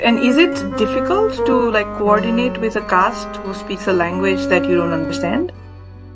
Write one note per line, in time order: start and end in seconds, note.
0.04 0.70 C#4
0.70 1.36 C4
1.36 1.69 A#3
1.69 2.03 G#3
2.04 2.72 F#3
2.75 4.08 G#3
4.08 5.44 C#4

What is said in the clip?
And is it difficult to like coordinate with a cast who speaks a language that you don't understand?